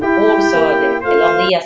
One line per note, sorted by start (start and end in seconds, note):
0.00 1.02 E4
0.00 0.52 E4
0.00 1.00 G4
0.00 1.02 G5
0.52 1.03 A#3
1.00 1.49 A3
1.00 1.49 F4
1.00 1.49 C5
1.00 1.49 F5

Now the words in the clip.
un curso de, dos días